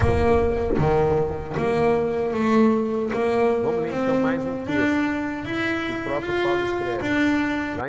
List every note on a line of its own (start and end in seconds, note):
0.00 0.77 A#3
0.78 1.55 D#3
1.57 2.33 A#3
2.33 3.11 A3
3.13 3.90 A#3
3.90 4.66 C4
4.66 5.44 D4
5.44 6.21 E4
6.21 6.99 F4
7.01 7.79 D4